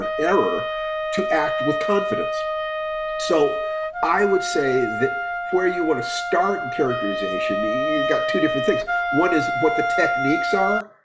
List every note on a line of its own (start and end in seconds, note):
0.00 3.92 D#5
3.92 6.86 F5
6.86 8.83 D#5
8.86 10.81 F5